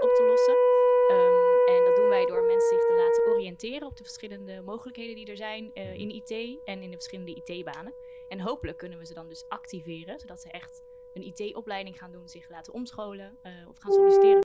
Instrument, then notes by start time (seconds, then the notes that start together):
horn
0.00 B4
2.33 A#4
3.45 B4
13.87 G4